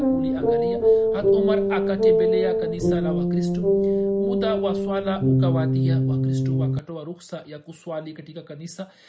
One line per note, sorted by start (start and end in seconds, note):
0.00 0.40 C4
0.43 0.80 A#3
0.80 1.20 A3
1.22 1.98 G3
1.98 2.78 A3
2.82 3.61 F3
3.61 5.20 G3
5.20 6.79 C3